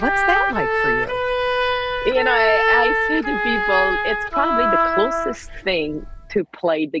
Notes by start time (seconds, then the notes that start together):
0.00 G4
0.53 A4
1.07 B4
2.15 A4
3.23 G#4
4.31 E4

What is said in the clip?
What's that like for you? You know, I, I said to people, it's probably the closest thing to play the